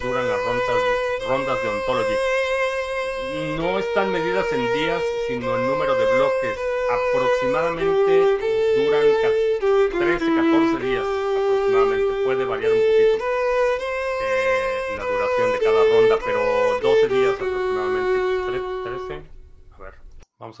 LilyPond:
\new Staff \with { instrumentName = "violin" } { \time 4/4 \tempo 4 = 100 b'2 c''2~ | c''2 ais'2~ | ais'4 c''2 b'4~ | b'4 g'4 a'2 |
g'8 f'8 e'4 g'2~ | g'4 a'4 b'4 c''4~ | c''4 b'4 a'4 b'4 | a'8 g'8 fis'2. | }